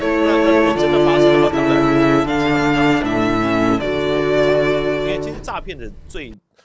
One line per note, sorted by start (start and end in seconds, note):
0.00 0.75 A3
0.00 0.74 E4
0.00 5.32 A4
0.00 0.76 C#5
0.74 1.51 D3
0.74 1.50 F4
0.74 1.52 D5
1.50 2.25 C#3
1.50 2.26 E4
1.50 2.27 E5
2.25 3.00 D3
2.25 3.40 D4
2.25 3.03 F5
3.03 3.78 A2
3.03 3.79 E5
3.41 3.79 C#4
3.79 5.33 D3
3.79 5.34 F#4
3.79 5.31 D5